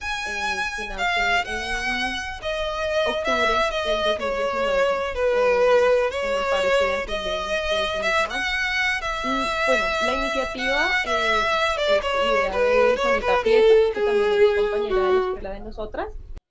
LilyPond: \new Staff \with { instrumentName = "violin" } { \time 4/4 \tempo 4 = 125 gis''2 f''4 fis''4~ | fis''4 dis''4.~ dis''16 e''4 dis''16~ | dis''8. cis''2 b'4~ b'16~ | b'8. cis''2 dis''4~ dis''16~ |
dis''8. e''8 fis''4. e''4~ e''16~ | e''2 fis''4 e''4~ | e''8 d''8 cis''4 b'4 cis''8 b'8 | a'4 gis'2 fis'4 | }